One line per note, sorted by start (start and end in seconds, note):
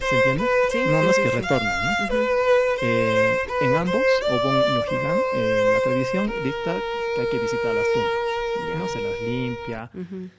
0.01 0.36 C5
0.38 0.70 B4
0.70 1.40 C5
1.42 2.09 F5
2.09 2.76 B4
2.76 3.46 C5
3.48 3.83 B4
3.86 4.21 C5
4.21 4.87 D5
4.87 6.26 C5
6.26 9.75 A#4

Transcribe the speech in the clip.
¿Se entiende? Sí, No, sí, no es sí, que sí. retornan, ¿no? Ujú. Eh, en ambos, Obon y Ojigán, eh, la tradición dicta que hay que visitar las tumbas. Ya. ¿no? Se las limpia, Ujú.